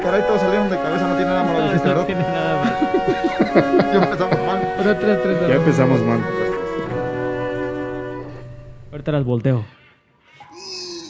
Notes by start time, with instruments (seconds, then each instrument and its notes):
0.00 double bass B3, cello B4, horn D5, flute G#5
0.67 double bass C#4, cello G#4, horn C#5, flute F5
2.07 double bass F#3, cello A#4, flute F#5
3.45 double bass C#4, cello G#4, flute F5
4.15 double bass A#3, cello F#4, flute F#5
4.81 double bass B3, horn B4, flute D#5
5.52 double bass E3, cello G#4, flute C#5
6.19 double bass F#3, cello F#4, horn A#4
6.55 cello E4
6.87 double bass B2, cello D4, horn F#4, flute B4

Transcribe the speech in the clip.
caray, todos salieron de cabeza, no tiene nada malo, No, dijiste, no ¿verdad? tiene nada mal. ya empezamos mal. Por otras tres Ya empezamos mal. Otras tres, órale. Ahorita las volteo.